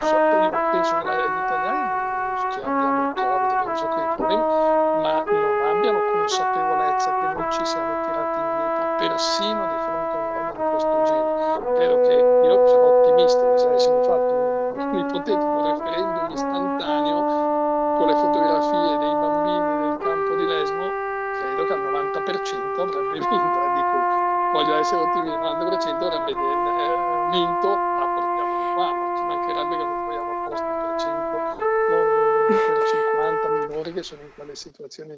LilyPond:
\new Staff \with { instrumentName = "trombone" } { \time 4/4 \tempo 4 = 57 dis'8 e'8 fis'4. cis'8 fis'8 e'8 | dis'4 gis'4 fis'4 e'4~ | e'2 dis'4 b4~ | b2 cis'8 d'8 e'8 cis'8 |
d'2. g'4~ | g'2 f'2 | e'4 f'2.~ | f'4 e'4 a'2 | }